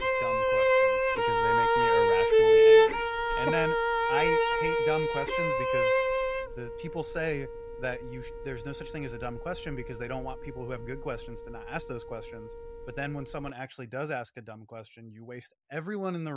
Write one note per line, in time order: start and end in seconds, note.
0.00 1.16 C5
1.16 2.30 A#4
2.30 2.89 A4
2.91 5.27 A#4
5.28 6.45 C5
6.45 13.50 A#4